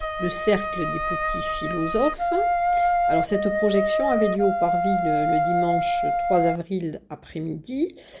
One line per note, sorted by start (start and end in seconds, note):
0.00 2.16 D#5
2.18 3.27 F5
3.28 4.37 D#5
4.37 6.56 F5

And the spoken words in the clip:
Le Cercle des petits philosophes. Alors cette projection avait lieu au Parvis le, dimanche 3 avril après-midi.